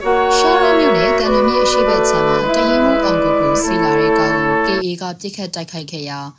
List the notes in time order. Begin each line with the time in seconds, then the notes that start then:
0.00 A#3 F#4 C#5 F#5
0.61 E5
1.22 B3 B4 D5
1.85 A3
2.41 G#3 E4 E5
3.02 D5
3.63 A3 A4 C#5